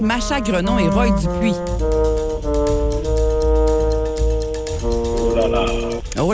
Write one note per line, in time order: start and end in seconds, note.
0.00 0.60 G#3
0.62 1.21 G3
1.21 1.78 F3
1.78 2.38 D#3
2.42 3.01 D3
3.01 4.80 D#3
4.80 6.00 A#2